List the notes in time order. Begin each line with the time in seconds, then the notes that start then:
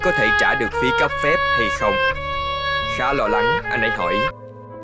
0.00 G#4
0.73 A#4
1.08 C#5
1.79 C5
2.14 C#5
3.25 A#4
3.63 G#4
3.99 C5